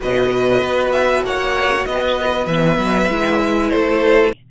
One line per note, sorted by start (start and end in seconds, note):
0.00 0.62 B2
0.00 2.46 F#4
0.00 1.24 B4
0.00 0.92 D#5
0.62 1.23 B3
0.92 1.23 E5
1.23 1.85 A#3
1.23 1.87 C#5
1.23 1.85 F#5
1.85 2.46 B3
1.85 3.71 B4
1.85 2.46 D#5
2.46 2.77 E3
2.46 3.10 B3
2.46 3.69 E5
2.77 3.08 F#3
3.09 3.71 G#3
3.09 4.33 E4
3.69 4.33 A3
3.69 4.33 A4
3.69 4.31 C5